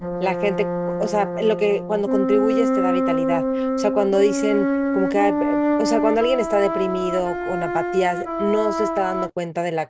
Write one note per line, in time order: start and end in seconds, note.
0.00 2.04 F3
2.04 4.10 C4
4.10 5.13 C#4
5.13 6.17 D4
6.18 7.22 E4
7.24 8.25 F4
8.25 9.28 E4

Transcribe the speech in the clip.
la gente, o sea, lo que cuando contribuyes te da vitalidad. O sea, cuando dicen como que, o sea, cuando alguien está deprimido, con apatía, no se está dando cuenta de la